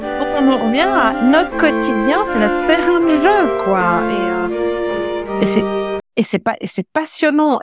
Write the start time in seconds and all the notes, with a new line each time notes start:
0.00 B3 D4 G4 D5
0.75 C4 E5
1.12 D4 F5
1.51 A3 E4 C5 G5
2.25 D4 F4 F5
2.61 B4
2.99 C4 G4 C5 E5
3.37 A#3
3.77 A3 F4 F5
4.49 A#3 A#4 D5
4.92 G#3
5.25 G3 G4 D#5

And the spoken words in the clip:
Donc, on en revient à notre quotidien, c'est notre terrain de jeu, quoi. Et, euh, et c'est, et c'est pas, c'est passionnant.